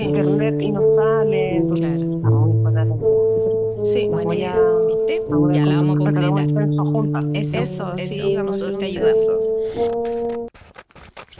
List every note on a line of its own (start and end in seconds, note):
0.01 0.76 D3
0.76 1.50 A3
1.50 2.22 E3
2.22 2.97 A2
3.01 3.76 A3
3.76 4.51 G#3
4.52 5.27 A3
5.29 7.52 D3
7.52 8.21 F#3
8.21 8.96 G3
8.99 9.74 A3
9.76 10.48 A#3